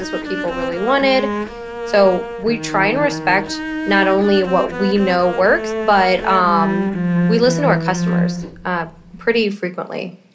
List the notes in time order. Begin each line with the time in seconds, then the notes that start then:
0.00 D#4
0.25 D4
0.48 C4
0.72 A#3
1.01 G#3
1.47 A#3
2.47 D#3
3.46 D#4
4.21 D4
4.45 C4
4.70 B3
4.98 C4
5.19 A#3
5.46 A3
5.93 A#3
6.20 A3
6.43 G3
6.94 F3
7.44 E3
7.92 F3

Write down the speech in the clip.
is what people really wanted. So we try and respect not only what we know works, but um, we listen to our customers uh, pretty frequently.